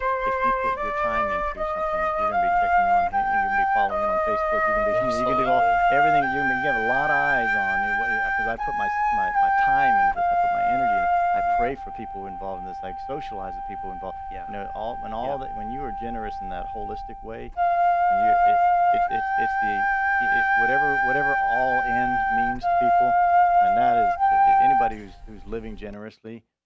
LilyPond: \new Staff \with { instrumentName = "flute" } { \time 4/4 \tempo 4 = 77 c''4 d''4 dis''4 f''4 | g''4 dis''2 f''4 | g''2. gis''4 | g''4 f''2 g''4~ |
g''1~ | g''2~ g''8 f''4.~ | f''8 g''2.~ g''8~ | g''4 f''2 g''4 | }